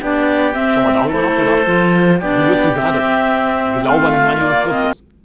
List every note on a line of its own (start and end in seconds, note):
0.00 0.55 B3
0.00 0.53 D4
0.00 1.07 G4
0.00 0.53 D5
0.53 1.08 C4
0.53 1.10 C4
0.53 1.08 E5
1.07 1.67 A3
1.07 1.65 E4
1.07 2.17 A4
1.07 2.21 C5
1.65 2.21 F3
1.65 2.20 F4
2.19 2.76 B3
2.19 2.76 D4
2.19 3.85 G4
2.19 2.75 D5
2.75 4.40 C4
2.75 3.85 C4
2.75 3.85 E5
3.85 4.40 A3
3.85 4.93 F4
3.85 4.40 F5
4.40 4.68 A#3
4.40 4.93 A#3
4.40 4.67 D5
4.70 4.93 C4
4.70 4.93 D#5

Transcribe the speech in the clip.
Schon mal darüber nachgedacht? Wie wirst du gerettet? Glaube an den Herrn Jesus Christus.